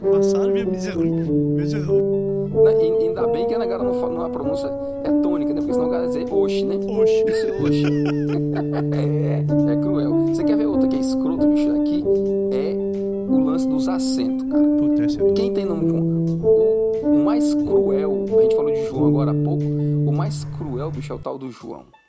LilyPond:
\new Staff \with { instrumentName = "tuba" } { \time 4/4 \tempo 4 = 95 g4 fis8 e8 d4 g4 | a4 ais4 b4 cis'4 | d'4 b4 g4 a4 | d2. d'4 |
e'8 d'8 c'4 d'4 g4~ | g4 c'2 d'4 | g4 e4 a4 d'4 | g4 a4 d2 | }